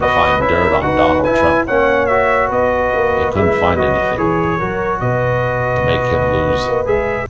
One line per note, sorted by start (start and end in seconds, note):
0.00 0.39 B3
0.00 0.40 F#4
0.00 0.61 B4
0.00 0.41 D#5
0.39 0.81 C#4
0.39 0.82 E4
0.39 0.81 E5
0.61 0.82 A#4
0.81 1.23 D#4
0.81 1.24 F#4
0.81 1.66 B4
0.81 1.22 F#5
1.23 1.67 E4
1.23 1.68 E4
1.23 1.65 G#5
1.66 2.50 A#3
1.66 2.09 C#4
1.66 2.47 C#5
1.66 2.06 F#5
2.06 3.34 F#4
2.06 2.48 E5
2.47 2.92 B3
2.47 4.56 B4
2.47 3.34 D#5
2.94 3.35 A#3
3.34 3.74 G#3
3.34 3.76 E4
3.34 3.75 E5
3.74 4.15 F#3
3.74 4.17 F#4
3.74 4.17 D#5
4.17 4.59 E3
4.17 4.59 G#4
4.17 4.99 C#5
4.58 5.00 F#3
4.58 6.85 F#4
4.58 4.99 A#4
4.99 6.46 B2
4.99 7.26 B4
4.99 6.87 D#5
6.46 6.67 B3
6.68 6.85 A#3
6.85 7.26 G#3
6.85 7.26 G#4
6.85 7.26 E5